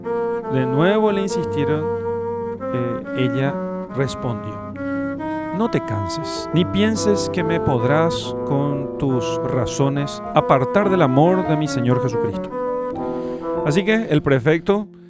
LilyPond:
\new Staff \with { instrumentName = "bassoon" } { \time 4/4 \tempo 4 = 139 ais4 a2 ais4~ | ais2 c'4 cis'4 | fis4 gis2 cis'4 | dis'4 e'2. |
e4 a4 b4 b,4~ | b,4 e2 gis4 | b4 e'4 dis'4 cis'8 b8 | ais8 fis8 b4 b,4 e4 | }